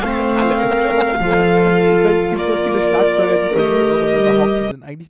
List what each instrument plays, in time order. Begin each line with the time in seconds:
0.00 double bass A3, clarinet C4, viola C5, violin F5
0.57 viola A#4
1.19 double bass F3, clarinet F4, viola A4
2.34 double bass A#3, viola A#4, violin D5
3.54 double bass A3, clarinet G4, violin D#5
4.12 double bass G3